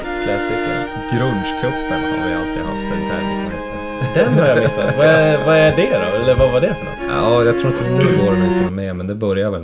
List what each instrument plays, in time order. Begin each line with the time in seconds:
0.00 cello D4, viola F4, violin A#4 F5
0.86 viola D#4, cello D#4, violin G5
2.62 cello G3, violin A#5
3.49 cello G#3, violin C5 G#5
6.97 cello C#4, viola F4, violin C#5
7.83 cello F#3, viola F#4, violin A#5
8.28 viola F4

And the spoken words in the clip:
Classic, ja. Grungecupen har vi alltid haft, en tävling som heter. Den har jag missat. vad, är, vad är det då? Eller vad var det för något? Ja, jag tror inte nu går det väl inte något mer, men det börjar väl